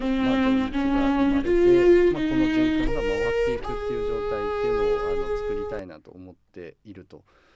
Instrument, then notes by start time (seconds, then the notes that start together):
viola
0.00 C4
0.72 C#4
1.45 F4
2.15 D#4
2.87 A#4
3.63 G#4